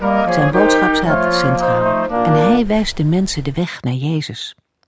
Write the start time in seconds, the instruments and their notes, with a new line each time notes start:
0.00 bassoon G3, clarinet A#3, oboe A#4, flute D#5
0.25 bassoon F3, oboe G#4, flute C#5
0.51 bassoon D#3, clarinet D#4, oboe G4, flute C5
0.77 flute A#4
1.04 bassoon F3, clarinet A3, oboe F4, flute C#5
1.31 clarinet A#3
1.58 oboe D#4, flute C5
1.81 clarinet A3
2.08 bassoon A#2, clarinet A#3, oboe D4, flute A#4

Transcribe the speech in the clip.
Zijn boodschap staat centraal en hij wijst de mensen de weg naar Jezus.